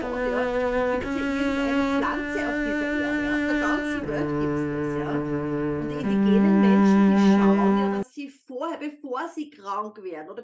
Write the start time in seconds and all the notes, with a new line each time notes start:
0.00 B3
1.04 C#4
2.02 D4
4.04 D3
6.03 G3